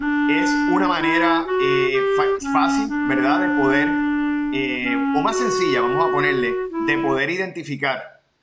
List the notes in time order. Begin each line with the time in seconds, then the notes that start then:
0.00 D4
0.98 E4
1.44 F#4
1.90 G4
2.40 C#4
2.87 D4
4.80 C#4
5.28 F#4
6.69 E4